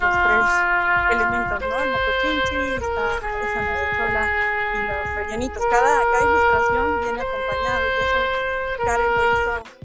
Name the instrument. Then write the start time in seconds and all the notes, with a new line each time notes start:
oboe
0.00 F4
1.60 C5
2.80 A#4
3.21 G#4
5.58 A#4
7.19 C5
8.78 A#4